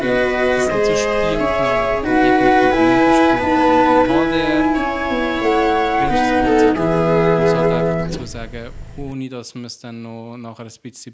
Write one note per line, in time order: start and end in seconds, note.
0.00 0.70 B3
0.00 0.67 F#4
0.00 0.68 B4
0.00 1.32 D#5
0.70 1.39 G#3
0.70 2.04 G#4
0.70 1.37 C5
1.32 2.00 E5
1.39 2.02 C#4
1.39 2.04 C#5
2.02 2.69 D#4
2.02 2.71 F#4
2.02 4.74 B4
2.02 2.71 F#5
2.71 3.38 E4
2.71 3.40 E4
2.71 3.38 G#5
3.38 4.05 B3
3.38 4.08 D#4
3.38 4.06 A5
4.05 6.08 E4
4.05 4.42 E4
4.05 5.41 G#5
4.42 4.76 D#4
4.74 5.09 C#4
4.74 6.09 C#5
5.09 5.40 B3
5.40 6.08 A3
5.40 6.74 F#5
6.09 6.75 B3
6.09 6.76 D#4
6.09 6.43 B4
6.45 6.74 A4
6.74 8.10 E3
6.74 8.12 B3
6.74 8.09 G#4
6.74 8.09 E5